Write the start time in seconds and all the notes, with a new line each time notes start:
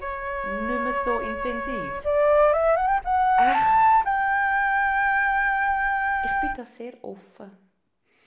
0.00 C#5
2.04 D5
2.53 E5
2.76 F#5
2.87 G5
3.04 F#5
3.52 A5
4.04 G5